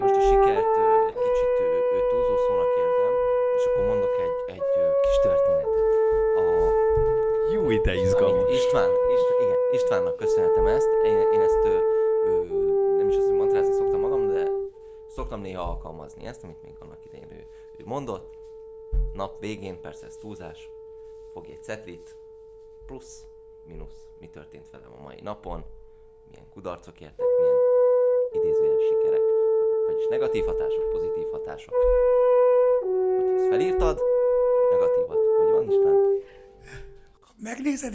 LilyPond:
\new Staff \with { instrumentName = "horn" } { \time 4/4 \tempo 4 = 53 g'8 a'8 b'2. | cis''4 a'2 b'4~ | b'4 a'2 g'4~ | g'4 a'2.~ |
a'1~ | a'1 | b'4 a'2. | b'4 fis'4 b'4 a'8 g'8 | }